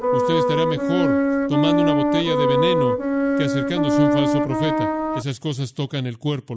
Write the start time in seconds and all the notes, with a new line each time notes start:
0.00 B3
0.75 C#4
1.49 D4
2.23 B3
2.97 C#4
3.74 D4
4.48 D#4